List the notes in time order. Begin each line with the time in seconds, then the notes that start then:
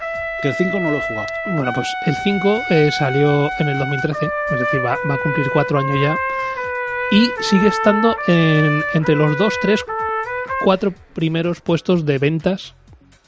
0.00 E5
1.63 F#5
4.11 D5
4.89 B4
5.74 C5
6.55 B4
7.36 A4
8.17 D5
9.03 B4
9.87 A4
10.26 B4
10.48 C5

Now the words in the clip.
Que el 5 no lo he jugado. bueno, pues el 5 eh, salió en el 2013, es decir, va, va a cumplir cuatro años ya. Y sigue estando en, entre los dos, tres, cuatro primeros puestos de ventas